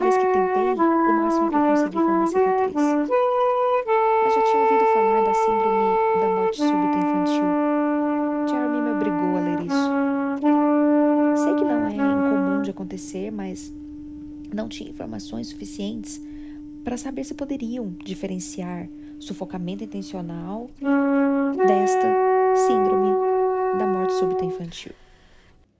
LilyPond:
\new Staff \with { instrumentName = "saxophone" } { \time 4/4 \tempo 4 = 78 fis'4 e'4 d'8 e'8 fis'8 d'8 | b'4 a'2.~ | a'8 d'2.~ d'8~ | d'8 cis'4 d'2 cis'8~ |
cis'8 d'2.~ d'8~ | d'1~ | d'2. cis'4 | fis'1 | }